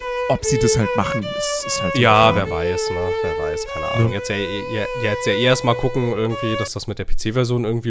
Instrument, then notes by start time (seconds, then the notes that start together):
violin
0.00 B4
0.42 A4
0.80 B4
1.01 C#5
1.22 D5
1.61 C#5
2.01 B4
2.44 A4
3.66 C#5
4.06 B4
6.29 C#5